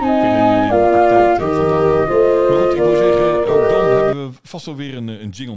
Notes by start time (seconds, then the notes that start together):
0.00 C4 D#4 D#5 G#5
0.68 A#3 F4 D5 F5
1.39 D#3 G4 A#4 D#5
2.06 A3 F4 C5
2.76 A#3 A#4 D5
3.46 A3 G4 D#5
3.81 G3